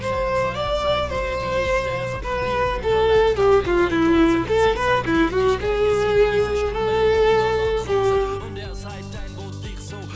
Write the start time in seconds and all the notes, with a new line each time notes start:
0.00 C5
0.54 D5
1.09 C5
2.23 B4
2.82 A4
3.36 G4
3.66 F4
3.90 E4
4.48 A4
4.76 B4
5.05 E4
5.31 F#4
5.60 G#4
6.73 A4
7.86 G4